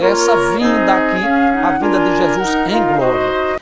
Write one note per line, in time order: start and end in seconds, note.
0.00 0.61 A#3
0.00 0.59 F4
0.00 0.59 A#4
0.00 0.58 C#5
0.58 1.21 C4
0.58 1.19 D#4
0.58 1.79 G#4
0.58 1.18 D#5
1.21 1.79 C#4
1.21 1.52 C#4
1.21 1.52 F5
1.52 1.79 D#4
1.52 1.81 F#5
1.79 2.39 D4
1.79 2.39 F4
1.79 3.00 A#4
1.79 2.38 G#5
2.38 3.58 D#4
2.38 2.70 D#4
2.38 2.68 F#5
2.70 2.98 F4
2.70 3.00 F5
2.98 3.58 F#4
2.98 3.58 C5
2.98 3.58 D#5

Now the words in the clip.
É essa vinda aqui, a vinda de Jesus em glória.